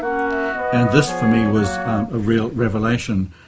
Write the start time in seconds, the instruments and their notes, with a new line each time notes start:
0.00 bassoon A#3, clarinet C#4, oboe F#4, flute F#5
0.29 flute E5
0.52 clarinet B3, bassoon B3, flute D#5
1.05 bassoon F3, oboe G#4, flute C#5
1.53 bassoon F#3, clarinet A#3, oboe F#4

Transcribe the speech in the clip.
And this for me was um, a real revelation.